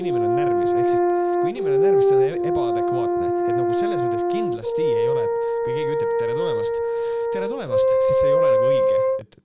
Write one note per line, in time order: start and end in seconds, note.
0.00 1.54 F4
1.55 2.30 G4
2.30 4.61 F4
4.63 7.68 A#4
7.68 9.21 C5